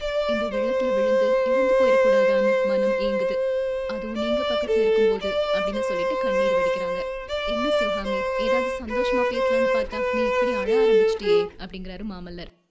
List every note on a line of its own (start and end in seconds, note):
0.00 0.51 D5
0.51 4.15 C5
4.15 4.66 D5
4.66 5.19 A4
5.21 5.72 D5
5.72 7.28 C5
7.28 8.03 D5
8.03 8.82 C5
8.89 9.32 B4
9.32 9.85 C5
9.90 10.65 B4
10.65 11.17 A4
11.22 11.48 G#4